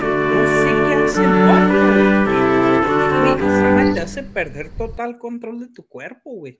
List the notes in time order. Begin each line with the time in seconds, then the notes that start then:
0.00 D3 A3 F#4 D5
1.12 F#3 D4 A4
1.69 G3 G4 B4
2.25 C3 E4 A4
2.81 D3 F#4
2.87 D4
3.10 C4
3.40 G2 B3 D4 G4